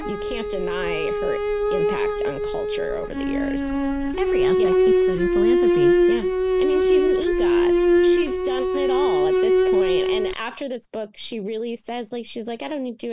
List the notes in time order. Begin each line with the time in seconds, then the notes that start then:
0.00 G#4
3.11 C#4
4.14 F#4
5.17 F4
6.19 F#4
7.23 F4
8.25 F#4